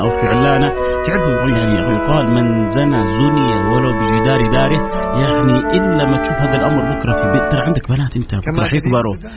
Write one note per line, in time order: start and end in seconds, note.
0.00 0.72 A#3
0.00 1.45 F#4
0.00 0.75 C#5
0.00 0.74 F#5
0.74 1.48 B3
0.74 2.91 B4
0.74 1.46 D#5
1.45 2.92 G#3
1.45 4.89 E4
1.45 2.92 E5
2.91 4.52 A3
2.91 5.97 A4
2.91 4.89 C#5
4.52 4.88 G3
4.89 5.23 F#3
4.89 5.25 A3
4.89 5.61 D5
5.23 5.59 D3
5.23 6.33 D4
5.61 6.33 A3
5.61 7.06 E5
5.97 7.05 G4
6.33 7.06 A2
6.33 7.06 C#4
7.05 7.78 D3
7.05 7.78 A3
7.05 7.77 F#4
7.05 7.78 D5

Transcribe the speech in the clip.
أو في علانة تعرفوا يعني يقال من زنى زني ولو بجدار داره يعني إلا ما تشوف هذا الأمر بكرة في بيت ترى عندك بنات أنت كما راح يكبروا.